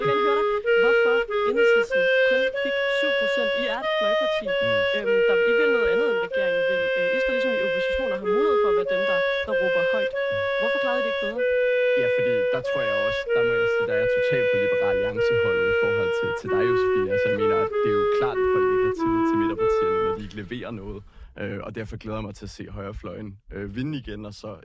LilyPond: \new Staff \with { instrumentName = "clarinet" } { \time 4/4 \tempo 4 = 95 gis'4 ais'4 gis'8 ais'8 c''4 | cis''2 dis''4 cis''4 | ais'2 c''2~ | c''4 gis'4 cis''4 c''4 |
cis''2 b'2 | cis''4 ais'4 b'2 | ais'2 fis'4 b'8 a'8 | gis'4 fis'4 e'4 a'4 | }